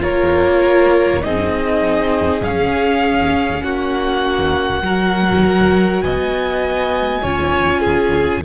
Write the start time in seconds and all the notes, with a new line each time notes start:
0.00 A#3 F4 A#4 C#5
1.20 C4 D#4 G#4 D#5
2.42 C#4 F5
3.62 A#3 F#4 F#5
4.82 F#3 F#4 A#4
6.01 B3 D#5 G#5
7.22 C#4 F4 C#5
7.80 G#4